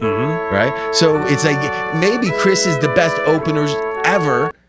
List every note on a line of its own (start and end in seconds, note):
0.00 1.12 A3
0.00 1.12 E4
0.00 2.26 A4
0.00 1.13 C#5
1.12 2.25 F#3
1.12 2.26 F#4
1.12 2.25 D5
2.25 3.38 G#3
2.25 3.95 E4
2.25 3.38 B4
2.25 2.81 E5
2.81 3.38 D5
3.38 4.51 A3
3.38 4.51 A4
3.38 4.51 C#5
3.95 4.51 F#4